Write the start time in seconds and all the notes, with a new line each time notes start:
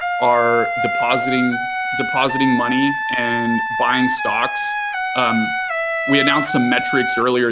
0.00 F5
1.51 F#5
2.28 A5
4.17 G#5
4.93 F#5
5.69 E5
6.46 F#5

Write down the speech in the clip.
are depositing depositing money and buying stocks. Um, we announced some metrics earlier